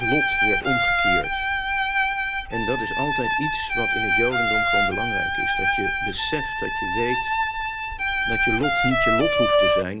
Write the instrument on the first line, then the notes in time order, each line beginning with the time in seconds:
violin
0.00 G5
0.65 F5
1.23 G5
2.50 A5
3.69 G5
4.32 F5
4.91 G5
6.17 A5
7.98 G5
8.62 F5
8.91 E5
9.20 D5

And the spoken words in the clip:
lot werd omgekeerd. En dat is altijd iets wat in het Jodendom gewoon belangrijk is. Dat je beseft, dat je weet dat je lot niet je lot hoeft te zijn,